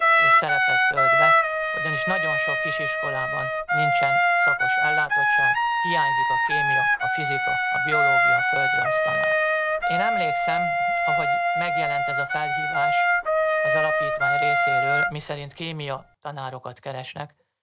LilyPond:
\new Staff \with { instrumentName = "trumpet" } { \time 4/4 \tempo 4 = 127 e''4 fis''4 e''4 dis''4~ | dis''2.~ dis''8. f''16~ | f''4.~ f''16 fis''4 gis''4 ais''16~ | ais''4.~ ais''16 gis''4 fis''4~ fis''16~ |
fis''8. f''4 fis''4 dis''4~ dis''16~ | dis''8. f''2.~ f''16~ | f''2 fis''4 f''4 | dis''2 f''2 | }